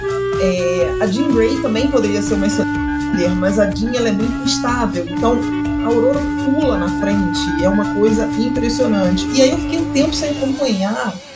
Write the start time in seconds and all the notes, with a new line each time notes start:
0.00 G4
0.55 F#4
1.11 E4
1.69 D4
3.95 C#4
5.06 D4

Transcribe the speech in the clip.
É, a Jean Grey também poderia ser uma excelente líder, mas a Jean ela é muito instável, então a Aurora pula na frente é uma coisa impressionante. E aí eu fiquei um tempo sem acompanhar,